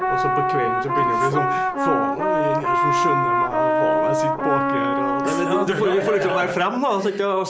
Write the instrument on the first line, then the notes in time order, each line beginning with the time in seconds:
trombone
0.00 F#4
0.88 F4
1.34 F#4
1.74 C#4
2.19 D#4
2.63 F4
3.51 D#4
4.39 C#4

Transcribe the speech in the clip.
Og så på kvelden så begynner det å bli sånn Faen, det er ingen som skjønner meg. Faen, jeg sitter bak her. Og det er litt, du får, jo ikke liksom være frem da, så ikke og